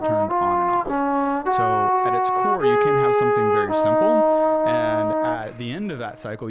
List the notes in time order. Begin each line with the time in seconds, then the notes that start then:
0.00 D#4
0.28 F4
0.88 C#4
1.45 F#4
2.60 G#4
3.68 D#4